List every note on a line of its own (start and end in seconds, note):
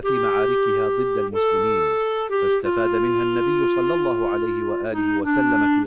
0.02 1.32 G4
1.32 2.29 A4
2.29 2.62 G4
2.62 4.90 F4
4.91 5.22 D#4
5.22 5.85 D4